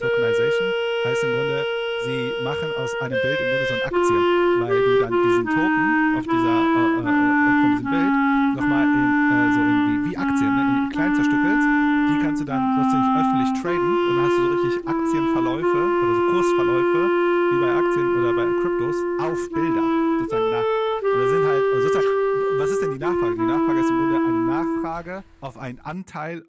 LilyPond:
\new Staff \with { instrumentName = "clarinet" } { \time 4/4 \tempo 4 = 77 ais'1 | c''4 f'4 g'8 f'8 dis'4 | e'4 d'4 cis'4 d'4~ | d'4 cis'4 d'2 |
c'4. f'4. e'4 | f'1~ | f'4 e'4 a'4 g'4~ | g'4. f'8 e'2 | }